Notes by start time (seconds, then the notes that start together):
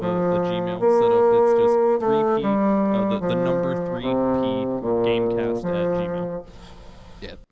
0.00 F3
0.79 A#3
1.99 A3
2.41 G3
3.20 F3
4.01 C3
4.81 A#2
5.62 F3